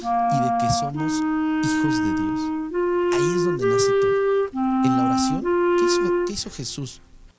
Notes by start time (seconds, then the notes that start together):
0.00 A#3
0.94 D#4
2.70 F4
3.59 G4
4.52 C4
5.41 F4